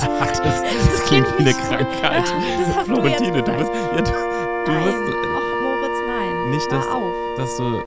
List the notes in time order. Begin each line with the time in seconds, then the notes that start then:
0.00 D4 F4 A4 F5
0.35 C4
0.71 A#3 D5 G5
1.42 C4 E4 C5
2.13 F3 F4 A5
2.48 G5
2.86 A#3 D5 F5
4.99 A#5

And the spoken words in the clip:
das, das klingt wie eine gut. Krankheit. Das hast Florentine, du du bist, ja, du, du Nein, wirst, äh, ach Moritz, nein. nicht, Hör dass- auf. dass du,